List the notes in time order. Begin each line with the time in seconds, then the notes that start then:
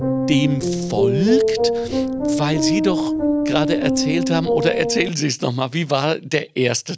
0.00 C4
0.61 F3
0.95 G3
1.26 A3
1.57 A#3
1.91 C4
2.19 D4
2.54 D#4
3.19 D4
3.80 C4
4.44 A#3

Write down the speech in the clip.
dem folgt, weil Sie doch gerade erzählt haben, oder erzählen Sie es nochmal, wie war der erste